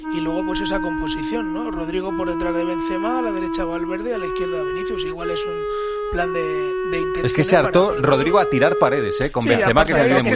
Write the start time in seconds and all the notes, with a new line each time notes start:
0.00 D#4
2.05 E4
4.10 F#4
5.20 G#4
6.18 F#4
7.77 G#4
8.03 A4
8.26 G#4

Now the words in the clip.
y luego pues esa composición, ¿no? Rodrigo por detrás de Benzema, a la derecha Valverde, a la izquierda Vinicius. Igual es un plan de, de intención. Es que se hartó Rodrigo a tirar paredes, ¿eh? Con Benzema, que se mucho.